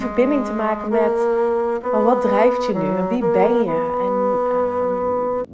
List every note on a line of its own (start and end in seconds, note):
0.00 0.90 G#3
0.90 1.81 A#3
1.82 2.73 B3
2.73 3.18 F#3
3.20 3.65 A#3
3.65 5.45 B3